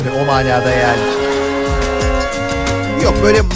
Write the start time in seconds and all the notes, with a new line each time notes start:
0.00 C4 G#4 D#5 G#5
1.15 C#4 C#5 F5
1.71 C4
2.27 A#3 C#4
2.85 G#3 C5